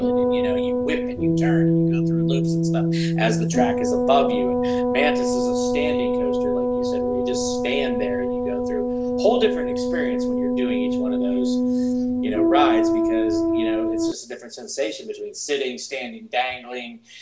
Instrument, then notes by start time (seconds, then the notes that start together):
tuba
0.00 B3
1.17 E3
3.53 B3
12.34 E4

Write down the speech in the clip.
it, and you know you whip and you turn and you go through loops and stuff as the track is above you. And Mantis is a standing coaster, like you said, where you just stand there and you go through whole different experience when you're doing each one of those, you know, rides because you know it's just a different sensation between sitting, standing, dangling,